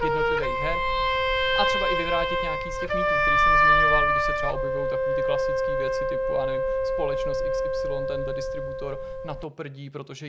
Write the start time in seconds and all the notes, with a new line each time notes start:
0.00 A#4
0.41 C5
2.88 D5
4.53 C5